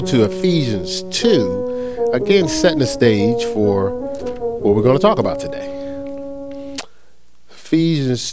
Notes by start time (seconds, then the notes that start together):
0.00 F#3
1.21 B3
1.97 A#3
2.19 G#3
2.41 D#4
2.81 C#4
3.03 B3
3.17 A#3
3.62 B3
3.99 C#4
4.21 B3
4.39 A#3
4.60 G#3
4.81 F#3
5.20 C#4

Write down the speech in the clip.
to Ephesians two, again setting the stage for what we're going to talk about today. Ephesians